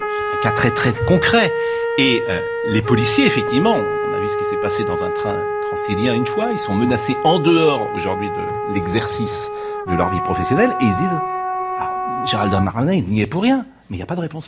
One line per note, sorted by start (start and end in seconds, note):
0.00 0.94 G#4
0.95 2.83 A#4
2.84 9.86 G#4
9.86 12.66 F#4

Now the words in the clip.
un cas très très concret. Et euh, les policiers, effectivement, on a vu ce qui s'est passé dans un train transilien une fois, ils sont menacés en dehors aujourd'hui de l'exercice de leur vie professionnelle et ils se disent, alors, Gérald Darmanin, il n'y est pour rien, mais il n'y a pas de réponse